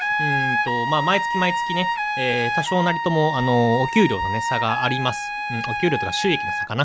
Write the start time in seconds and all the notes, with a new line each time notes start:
0.00 G#5
0.66 A#5
1.97 G#5
2.65 A#5
4.68 G#5